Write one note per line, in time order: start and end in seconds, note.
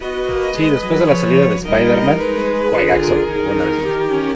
0.00 0.26 B3
0.00 0.54 F#4
0.00 1.62 B4
0.00 1.07 D#5
0.26 0.53 A#3
0.54 0.82 G#3
0.54 1.63 G#4
0.82 1.07 F#3
1.07 1.61 F3
1.07 1.61 C#5
1.62 2.17 G3
1.62 2.73 D#4
1.62 2.44 A#4
1.62 2.18 D#5
2.17 2.72 G#3
2.17 3.00 B4
2.45 3.81 G#4
2.72 3.27 D3
2.72 3.27 F4
3.00 4.35 A#4
3.27 4.35 D#3
3.27 4.08 D#4
3.82 4.35 G4
4.08 4.35 C#4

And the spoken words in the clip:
Sí, después de la salida de Spider-Man, juegaxo, una vez más.